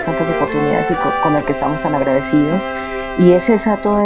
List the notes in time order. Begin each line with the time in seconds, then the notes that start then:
0.00 C4 G4 C5 E5
0.27 A#3
0.46 A3 A4
0.53 F#5
0.92 B3 G4 D5 G5
1.41 C4 C5 E5